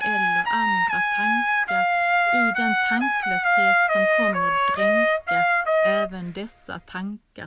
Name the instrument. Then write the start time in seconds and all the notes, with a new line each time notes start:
trumpet
0.00 G#5
0.45 A#5
0.89 G#5
1.67 F5
2.54 F#5
3.00 G#5
3.22 F#5
3.44 F5
3.88 D#5
4.33 C#5
4.76 D#5
5.26 F5
5.65 D#5